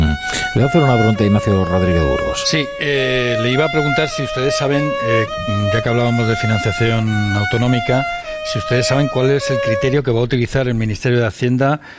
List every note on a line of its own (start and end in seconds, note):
0.00 0.59 F#5
0.60 1.15 F5
1.15 2.91 C#5
2.94 3.51 D#5
3.51 4.10 F5
4.10 4.69 D#5
4.71 5.27 C#5
5.27 5.86 D#5
5.87 7.04 F5
7.06 7.65 F#5
7.66 8.23 F5
8.23 9.39 D#5
9.39 9.98 C#5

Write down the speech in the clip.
Le voy a hacer una pregunta a Ignacio Rodríguez Burgos. Sí, eh, le iba a preguntar si ustedes saben, eh, ya que hablábamos de financiación autonómica, si ustedes saben cuál es el criterio que va a utilizar el Ministerio de Hacienda